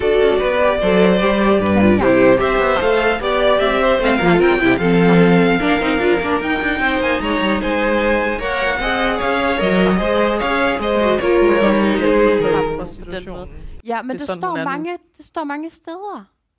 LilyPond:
<<
  \new Staff \with { instrumentName = "violin" } { \time 4/4 \tempo 4 = 150 d''1~ | d''4 c''4 e''4 f''4 | d''4 e''4 f''4 g''4 | f''1 |
g''4. gis''8 ais''4 gis''4~ | gis''4 fis''2 f''4 | dis''2 f''4 dis''4 | cis''2 c''4 ais'4 | }
  \new Staff \with { instrumentName = "violin" } { \time 4/4 a'4 b'4 c''2 | b'4 g'4 c''2 | d''4. c''4 ais'16 a'16 ais'8 g'8 | a'2 ais'2~ |
ais'4 c''4 cis''4 c''4~ | c''4 cis''4 dis''4 cis''4~ | cis''4 c''4 cis''4 c''4 | ais'2 gis'2 | }
  \new Staff \with { instrumentName = "viola" } { \time 4/4 fis'4. g'8 a'4 g'4~ | g'8 f'8 e'4 g'4 a'4 | g'2 c'8 f'4 e'8 | c'2 d'8 dis'8 f'8 d'8 |
dis'1~ | dis'4 ais'4 gis'2 | ais'4 gis'2~ gis'8 fis'8 | f'4 dis'2. | }
  \new Staff \with { instrumentName = "cello" } { \time 4/4 d'8 cis'8 b4 fis4 g4 | g,4 c4 c'8 b8 a4 | b4 c'4 a8 f8 c'8 c8 | f2 ais8 c'8 d'8 ais8 |
dis'8 d'8 c'8 ais8 gis8 g8 gis4~ | gis4 ais4 c'4 cis'4 | fis4 gis4 cis'4 gis4 | ais8 gis8 g4 gis4 dis4 | }
>>